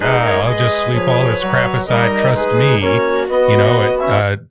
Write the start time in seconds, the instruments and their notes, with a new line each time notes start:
0.00 bassoon G#3, trombone D#4, viola G#4, clarinet B4
0.22 viola A#4, clarinet C#5
0.45 trombone G#4, viola B4, clarinet D#5
0.93 bassoon F3, clarinet C#5
1.40 bassoon F#3, trombone F#4
1.85 bassoon G3, trombone D#4, viola A#4, clarinet D#5
2.32 bassoon G#3, viola G#4, clarinet B4
2.81 bassoon A#3, trombone C#4, viola F#4, clarinet C#5
3.28 trombone B3, bassoon B3, clarinet D#5
3.99 trombone C#4, clarinet E5